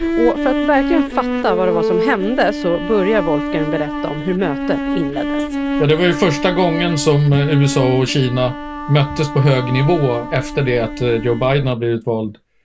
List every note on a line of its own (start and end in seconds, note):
0.00 0.34 E4
0.34 0.71 D4
0.71 1.07 C#4
1.11 1.45 B3
1.45 2.18 A3
2.19 4.38 D4
4.39 5.13 C#4
5.14 5.50 D4
5.50 5.86 C#4
5.87 7.31 D4
7.31 8.04 C#4
8.06 11.72 D4